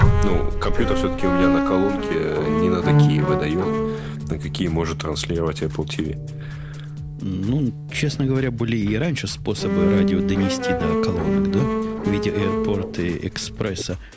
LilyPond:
\new Staff \with { instrumentName = "double bass" } { \time 4/4 \tempo 4 = 150 gis2 c'4 cis'4~ | cis'4 gis4 a4 d4 | fis4 a4 d2~ | d1~ |
d1~ | d1 | g2 c'8 b8 a4 | g4 a4 gis4 a4 | }